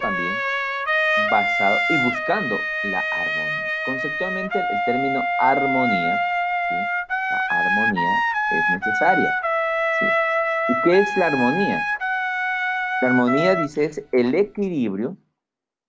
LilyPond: \new Staff \with { instrumentName = "trumpet" } { \time 4/4 \tempo 4 = 140 cis''2 dis''4 f''4~ | f''4 dis''2.~ | dis''2~ dis''8 f''4.~ | f''1~ |
f''8 fis''4 gis''4 ais''4 gis''8~ | gis''8 fis''4. e''2~ | e''4. gis''2~ gis''8 | fis''2. e''4 | }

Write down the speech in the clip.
también, basado y buscando la armonía. Conceptualmente, el término armonía, ¿sí? La armonía es necesaria, ¿sí? ¿Y qué es la armonía? La armonía, dice, es el equilibrio,